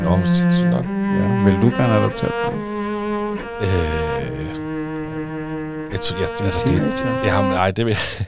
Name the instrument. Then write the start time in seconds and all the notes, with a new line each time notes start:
cello
0.00 F3
0.85 G3
1.71 C4
2.11 A#3
2.51 G#3
3.41 A#3
4.22 D#3
5.92 A#3
6.78 C4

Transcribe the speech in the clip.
Nå, sindssygt nok. ja, vil du gerne adoptere et barn? Øh, jeg, jeg, En altså, teenager? Det, ja, men, nej, det vil